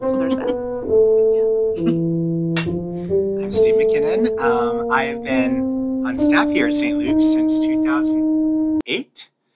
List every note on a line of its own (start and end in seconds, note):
0.01 0.43 C4
0.43 0.87 B3
0.88 1.76 A3
1.76 2.65 E3
2.66 3.08 F3
3.08 3.53 G3
3.53 4.40 A3
4.40 5.29 A#3
5.29 6.17 C4
6.18 7.06 D4
7.06 8.81 D#4